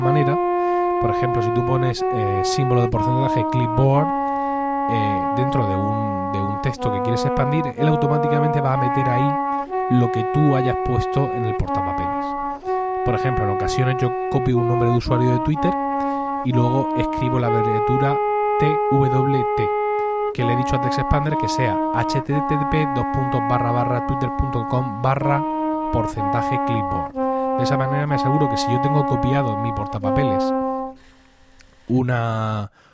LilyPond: \new Staff \with { instrumentName = "saxophone" } { \time 4/4 \tempo 4 = 62 f'2 fis'4 dis'4 | cis'2. b4 | ais4 cis'4 fis'2 | cis'4 fis'2 f'8 dis'8 |
cis'4 dis'4 gis'2~ | gis'4 cis'4 dis'4 cis'4~ | cis'2 dis'4 cis'4 | c'4 cis'2 c'4 | }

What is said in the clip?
manera. Por ejemplo, si tú pones eh, símbolo de porcentaje clipboard eh, dentro de un, de un texto que quieres expandir, él automáticamente va a meter ahí lo que tú hayas puesto en el portapapeles. Por ejemplo, en ocasiones yo copio un nombre de usuario de Twitter y luego escribo la abreviatura TWT que le he dicho a TextExpander que sea http twitter.com barra porcentaje clipboard. De esa manera me aseguro que si yo tengo copiado en mi portapapeles una,